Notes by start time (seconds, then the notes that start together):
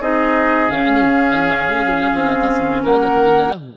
0.00 C4 D#4 G#4 D#5
0.70 C#4 F5
2.14 C4
2.82 A#3 A#4 F#5